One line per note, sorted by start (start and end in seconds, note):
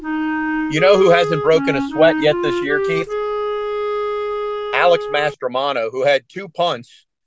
0.00 0.74 D#4
0.74 1.50 G#4
1.51 1.88 C#4
1.88 2.26 D#4
2.28 2.66 F4
2.66 3.04 G4
3.06 5.34 G#4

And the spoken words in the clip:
You know who hasn't broken a sweat yet this year, Keith? Alex Mastromanno, who had two punts